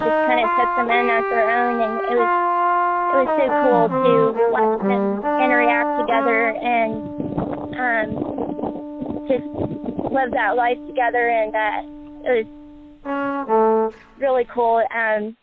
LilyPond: \new Staff \with { instrumentName = "trombone" } { \time 4/4 \tempo 4 = 138 dis'4 f'4 g'2~ | g'4 f'2~ f'8 dis'8 | d'4 c'4 ais8 a8 g4 | d'2 cis'4 d'4~ |
d'1~ | d'1~ | d'1~ | d'2 cis'4 a4 | }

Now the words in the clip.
just kind of took them in as their own, and it was it was so cool to watch them interact together and um just live that life together and uh it was really cool. Um